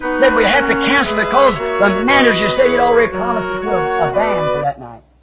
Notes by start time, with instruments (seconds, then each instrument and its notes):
0.00 bassoon B3, clarinet D#4, oboe F#4, flute B4
0.49 bassoon A#3, clarinet C#4, flute C#5
1.02 bassoon G#3, clarinet G#4, oboe B4, flute E5
1.54 bassoon A#3, clarinet F#4, oboe C#5
2.05 bassoon B3, oboe B4, flute D#5
2.56 bassoon E3, clarinet G#4, flute C#5
3.07 bassoon F#3, clarinet F#4, oboe A#4
3.60 bassoon A#3, oboe C#5, flute F#5
4.12 bassoon B3, oboe B4, flute D5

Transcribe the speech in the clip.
said we have to cancel because the manager said he'd already promised it to a, a band for that night